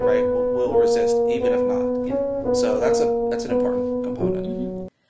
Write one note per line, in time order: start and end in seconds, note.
0.00 0.70 B3
0.70 1.40 A#3
1.40 2.09 B3
2.09 2.44 C#4
2.45 2.79 B3
2.79 3.48 A#3
3.48 4.18 B3
4.21 4.88 F#3